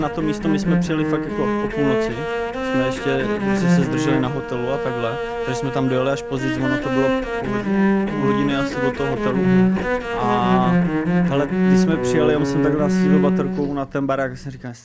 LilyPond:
\new Staff \with { instrumentName = "cello" } { \time 4/4 \tempo 4 = 141 ais8 gis8 g8 f8 dis4 gis4 | a4 ais4 c'4 ais8 gis8 | g8 f8 dis4 ais2~ | ais2. dis'8 d'8 |
c'4 ais8 gis8 g4 gis4 | cis'8 b8 ais8 gis8 fis4 b8 ais8 | gis8 fis8 f8 dis8 f8 cis8 fis4 | b,4 cis4 fis2 | }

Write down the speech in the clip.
na to místo my jsme přijeli fakt jako o půlnoci. Jsme ještě, protože se zdrželi na hotelu a takhle, takže jsme tam dojeli až později, ono to bylo půl hodiny, hmm. půl hodiny asi od toho hotelu. Hmm. A hele, když jsme přijeli, jsem takhle nasytil baterkou na ten barák, tak jsem říkal, že